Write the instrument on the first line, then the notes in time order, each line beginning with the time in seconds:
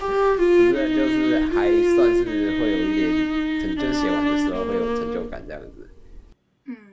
viola
0.00 G4
0.38 F4
0.74 D#4
1.51 F4
2.26 D#4
3.76 D4
4.53 A#3